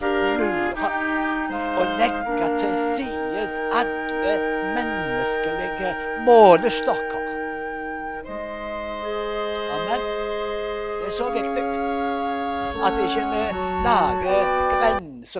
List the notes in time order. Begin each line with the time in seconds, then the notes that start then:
0.00 D4 G4 A#4 F5
0.37 F4 G#4
0.73 D#4 G4 G5
1.49 G#3 C5 F5
2.24 A#3 D4 A#4
2.99 D#3 D#4 G5
8.24 G#3 C5 D#5
9.01 G#4
11.23 C#4 C#5 F5
12.73 A3 C#4 F#5
13.12 G#3
13.48 F#3 F#4 A5
14.24 B3 D5 G5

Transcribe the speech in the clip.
murer. Og legge til side alle menneskelige målestokker. Amen. Det er så viktig at ikke vi lager grenser